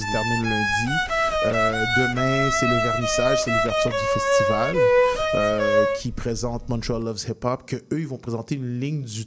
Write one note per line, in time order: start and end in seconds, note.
0.00 0.43 A5
0.44 0.86 G#5
0.86 1.08 F#5
1.09 1.30 E5
1.30 1.52 D#5
1.53 1.72 E5
1.72 2.15 F#5
2.16 3.00 E5
3.00 3.43 D#5
3.47 3.68 E5
3.68 3.90 D#5
3.91 4.73 C#5
4.73 5.15 B4
5.15 5.58 D#5
5.58 6.01 C#5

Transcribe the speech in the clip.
se termine lundi. Euh, demain, c'est le vernissage, c'est l'ouverture du festival euh, qui présente Montreal Loves Hip Hop, que eux, ils vont présenter une ligne du